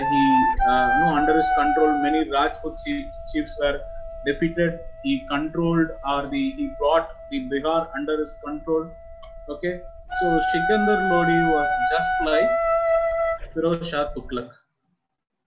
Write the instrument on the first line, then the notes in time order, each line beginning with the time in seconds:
flute
0.00 A5
0.58 G5
1.14 F#5
2.21 E5
10.09 F#5
12.29 E5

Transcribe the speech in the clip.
he, uh, no, under his control, many Rajput chiefs were defeated. He controlled, or the he brought the Bihar under his control. Okay, so Shikandar Lodi was just like Firozshah Tughlaq.